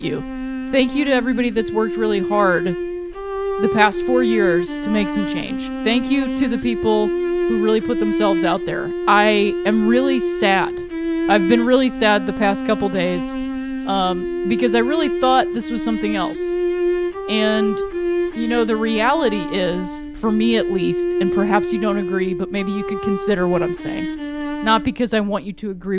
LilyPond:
\new Staff \with { instrumentName = "viola" } { \time 4/4 \tempo 4 = 77 c'2 f'2 | g'4 f'4 d'4 c'4~ | c'8 f'4. e'4 f'4~ | f'2 e'4 c'4~ |
c'2 f'2 | dis'4 f'4 g'4 f'8 dis'8 | d'2 f'2~ | f'4 g'4 f'8 dis'8 d'4 | }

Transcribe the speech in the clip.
you. Thank you to everybody that's worked really hard the past four years to make some change. Thank you to the people who really put themselves out there. I am really sad. I've been really sad the past couple days um, because I really thought this was something else. And, you know, the reality is, for me at least, and perhaps you don't agree, but maybe you could consider what I'm saying. Not because I want you to agree